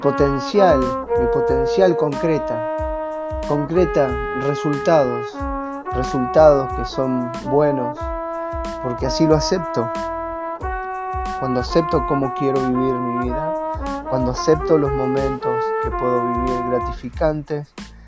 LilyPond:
\new Staff \with { instrumentName = "trombone" } { \time 4/4 \tempo 4 = 113 cis'4 c'4 ais2 | dis'2. gis'4~ | gis'2 cis'4 fis'4~ | fis'4 e'4 d'4 e'4~ |
e'4 dis'4 e'2 | fis'2 f'4 fis'4 | f'4 dis'4 cis'8 dis'8 f'8 g'8 | gis'4 a'4 f'2 | }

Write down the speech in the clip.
potencial, mi potencial concreta, concreta resultados, resultados que son buenos, porque así lo acepto. Cuando acepto cómo quiero vivir mi vida, cuando acepto los momentos que puedo vivir gratificantes,